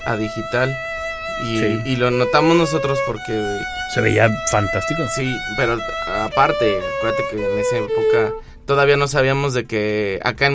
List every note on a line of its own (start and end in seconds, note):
0.00 2.10 E5
2.10 2.60 B4
2.60 3.12 C#5
3.16 4.21 F#5
4.21 5.22 E5
5.22 5.75 F#5
5.77 6.30 E5
6.31 6.80 D5
6.80 7.33 C#5
7.37 7.87 B4
7.87 8.39 A4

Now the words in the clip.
A digital. Y, Sí. y lo notamos nosotros porque Se veía fantástico. Sí, pero aparte, acuérdate que en esa época todavía no sabíamos de que acá en